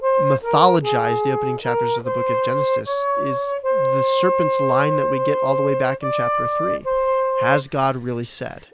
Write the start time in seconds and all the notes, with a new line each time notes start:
0.00 C5
0.41 A#4
0.80 G#4
1.62 A#4
2.04 C5
2.83 C#5
3.62 C5
6.00 D5
6.84 C5